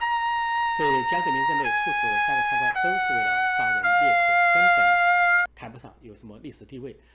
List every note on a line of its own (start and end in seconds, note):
0.00 1.64 A#5
1.64 2.74 G#5
2.74 3.83 F#5
3.83 5.46 F5